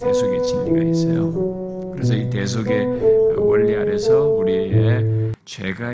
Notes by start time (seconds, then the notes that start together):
0.01 B3
0.66 E3
1.34 F#3
2.00 B2
2.66 B3
3.01 A3
3.36 G#3
4.02 A3
4.70 A2